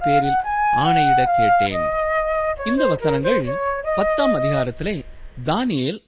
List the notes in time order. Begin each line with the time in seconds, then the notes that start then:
0.00 F5
0.21 F#5
0.43 G#5
0.83 F#5
1.26 F5
1.70 D#5
2.56 C#5
2.76 C5
3.00 A#4
3.22 C5
3.44 C#5
3.83 D#5